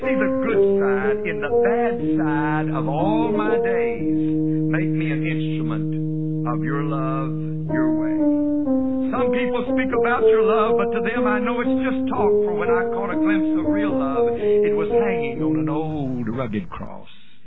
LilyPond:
\new Staff \with { instrumentName = "tuba" } { \time 4/4 \tempo 4 = 121 c'4 g4 gis4 ais4 | dis2 dis'8 gis16 dis'16 ais4 | dis1~ | dis2.~ dis8 dis'8~ |
dis'8 d'4 c'4 b4 c'8 | ais8 a4 ais4 b4 c'8~ | c'8 gis4 ais4 dis'4 d'8 | c'8 ais8 gis4 ais4 dis4 | }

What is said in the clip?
see the good side in the bad side of all my days. Make me an instrument of your love your way. Some people speak about your love, but to them I know it's just talk, for when I caught a glimpse of real love, it was hanging on an old rugged cross.